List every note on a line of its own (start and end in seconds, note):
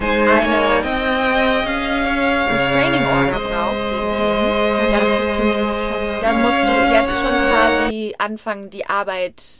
0.00 0.42 G#3
0.00 1.25 D#4
0.00 0.42 C5
0.00 0.83 G#5
0.42 0.83 A#3
0.42 0.83 C#5
0.83 1.64 C4
0.83 2.05 D#5
0.83 1.66 G5
1.25 7.08 G#4
1.64 2.47 C#4
1.64 3.31 F5
2.05 3.30 C#5
2.51 3.32 C#3
3.31 6.23 G#3
3.31 6.26 C5
3.31 6.23 D#5
6.25 7.08 C#4
6.25 6.65 C#5
6.25 7.07 F5
6.65 6.86 C5
6.86 7.90 C#5
7.07 7.91 A#3
7.07 7.50 C#4
7.07 7.90 F#5
7.50 7.91 D#4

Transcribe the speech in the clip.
eine Restraining Order brauchst gegen ihn, Dann, dann, hast du zumindest schon mal dann was, musst ne? du jetzt schon quasi anfangen, die Arbeit,